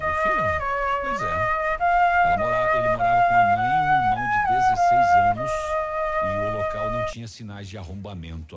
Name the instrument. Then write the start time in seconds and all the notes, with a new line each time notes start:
flute
0.00 D#5
0.59 C#5
1.18 D#5
1.79 F5
2.37 D#5
2.98 F5
3.56 F#5
4.15 G#5
4.45 F#5
4.75 F5
5.35 D#5